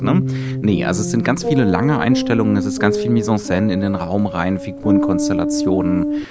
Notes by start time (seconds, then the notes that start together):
0.00 C3
0.71 F3
1.42 A#3
2.08 C4
2.77 G#3
3.44 C#4
4.83 D4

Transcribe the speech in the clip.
Ne? Nee, also es sind ganz viele lange Einstellungen, es ist ganz viel Mise en Scène in den Raum rein, Figurenkonstellationen,